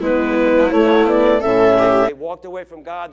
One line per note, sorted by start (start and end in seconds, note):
0.00 0.70 G#3
0.00 0.70 B3
0.00 1.40 E4
0.00 0.71 B4
0.71 1.41 A3
0.71 1.05 A3
0.71 1.06 C#5
1.05 1.40 B3
1.05 1.41 D5
1.40 2.09 A2
1.40 2.09 C#4
1.40 1.75 A4
1.40 2.09 E5
1.78 2.09 G4